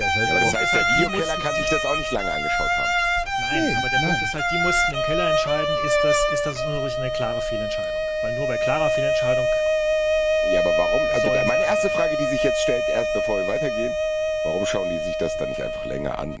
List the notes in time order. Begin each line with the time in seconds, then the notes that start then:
0.00 G5
0.54 F5
1.08 D#5
2.18 F5
3.25 G5
4.38 F5
4.93 D#5
5.46 D5
6.55 D#5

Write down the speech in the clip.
Das heißt Ja, aber das heißt, halt, der die Videokeller kann sich das auch nicht lange angeschaut haben. Nein, Nee, aber der nein. Punkt ist halt, die mussten im Keller entscheiden, ist das, ist das nur durch eine klare Fehlentscheidung. Weil nur bei klarer Fehlentscheidung, Ja, aber warum? Also da, meine erste. Frage, die sich jetzt stellt, erst bevor wir weitergehen, warum schauen die sich das dann nicht einfach länger an?